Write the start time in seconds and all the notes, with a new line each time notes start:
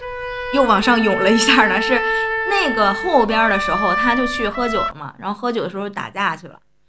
0.00 B4
0.81 A4
3.28 D5
4.53 E5